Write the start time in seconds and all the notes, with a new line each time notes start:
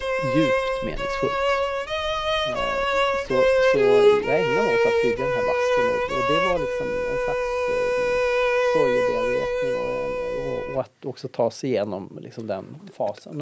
0.00 C5
0.97 C#5
1.86 D#5
2.54 C#5
3.29 C5
3.76 G#4
4.22 A#4
5.16 B4
6.08 C#5
6.55 B4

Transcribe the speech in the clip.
djupt meningsfullt. Eh, Så, så jag ägnade mig åt att bygga den här bastun och, och det var liksom en slags eh, sorgebearbetning och, en, och, och att också ta sig igenom liksom den fasen.